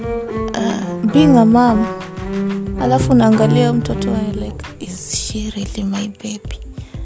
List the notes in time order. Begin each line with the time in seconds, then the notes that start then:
0.00 A#3
0.30 A3
0.56 G3
0.82 F3
1.12 E3
1.71 F#3
2.25 G3
2.79 C3
3.37 D3
3.92 G3